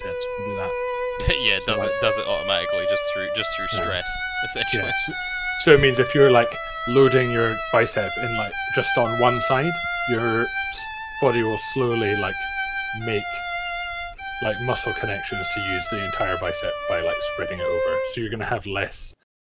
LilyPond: \new Staff \with { instrumentName = "violin" } { \time 4/4 \tempo 4 = 106 b'2. cis''4 | d''2 e''4 fis''4 | g''4 fis''4 d''4. e''8~ | e''2 f''4 g''4 |
e''4 f''4 g''4 a''4~ | a''4 g''2 f''4~ | f''4 g''2 f''4 | e''4 d''2 c''4 | }